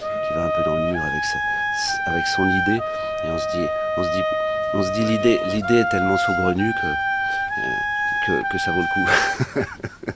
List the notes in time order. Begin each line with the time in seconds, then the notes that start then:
0.00 D#5
0.93 G#5
1.87 G5
2.77 D#5
5.60 F5
6.57 G5
7.49 G#5
8.42 G5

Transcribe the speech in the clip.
qui va un peu dans le mur avec avec son idée et on se dit on se dit on se dit l'idée l'idée est tellement saugrenue que, euh, que que ça vaut le coup.